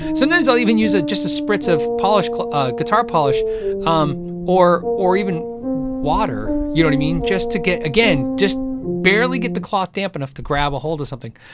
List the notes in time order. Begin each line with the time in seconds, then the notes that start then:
0.00 D#4
0.81 D4
1.63 A#3
3.21 A3
3.60 G3
4.00 F3
4.82 A#3
5.62 C4
6.45 D4
6.83 C4
7.19 A#3
8.02 C4
8.83 F3